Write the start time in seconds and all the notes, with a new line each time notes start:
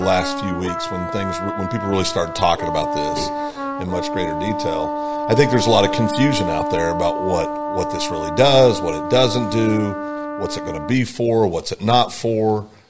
0.00 C#4
0.66 E4
2.57 D4
3.54 C#4
3.89 D4